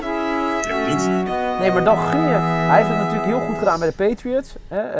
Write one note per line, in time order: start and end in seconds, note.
0.00 0.62 C#4
0.00 0.63 E4
0.00 0.64 G#4
0.00 1.25 E5
0.64 0.95 A3
0.64 1.25 C#4
0.64 1.91 F#4
0.95 1.26 F#3
1.25 3.72 B3
1.25 1.57 B3
1.25 1.88 D#5
1.57 1.88 B2
1.88 3.73 E3
1.88 3.77 G#4
1.88 3.75 E5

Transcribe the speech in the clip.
Ja, niet. Nee, maar dan gun je. Hij heeft het natuurlijk heel goed gedaan bij de Patriots. Hè,